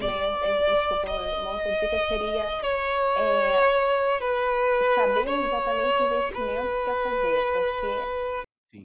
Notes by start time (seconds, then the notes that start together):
0.00 D5
1.07 D#5
2.63 C#5
4.21 B4
5.26 C#5
6.34 B4